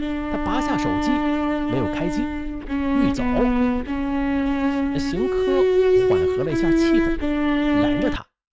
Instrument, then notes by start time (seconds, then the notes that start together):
viola
0.00 D4
2.68 C#4
3.17 B3
3.86 C#4
5.15 F#4
6.50 E4
7.21 D4